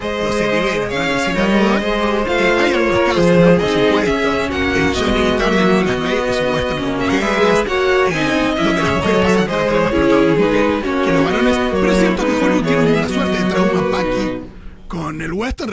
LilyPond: <<
  \new Staff \with { instrumentName = "violin" } { \time 4/4 \tempo 4 = 133 dis''2 f''4 dis''4~ | dis''4 f''4 cis''4 c''4 | dis''4 e''4 fis''4 dis''4 | e''4 dis''2~ dis''8 e''16 fis''16 |
e''4 fis''4 gis''4 e''4 | dis''8 e''16 fis''16 dis''8 cis''4. b'4 | cis''4 dis''4 cis''4 b'4 | cis''8 dis''16 e''16 dis''4 cis''8 b'4. | }
  \new Staff \with { instrumentName = "violin" } { \time 4/4 c''2 cis''2 | c''2~ c''8 ais'8 gis'4~ | gis'2 fis'2~ | fis'1 |
b'4 cis''4 dis''4. cis''8~ | cis''4 c''4 gis'2 | fis'2~ fis'8 e'8 dis'4 | gis'4 fis'2. | }
  \new Staff \with { instrumentName = "viola" } { \time 4/4 gis'2. ais'4 | gis'8 g'8 f'2. | dis'4 cis'2 b4 | ais4 b2 cis'4 |
gis'4 fis'4 dis'4 e'8 gis'8 | a'4 gis'4 e'4 dis'4 | cis'4 b4 ais4 b4~ | b2 ais4 dis'4 | }
  \new Staff \with { instrumentName = "cello" } { \time 4/4 gis2 cis'4 g4 | gis4 a4 ais4 f4 | c'4 cis'4 ais4 gis4 | fis4 b2 ais4 |
gis4 ais4 c'4 cis'4 | fis4 gis4 cis'4 gis4 | ais4 b4 fis4 gis8 fis8 | e4 fis2 b,4 | }
>>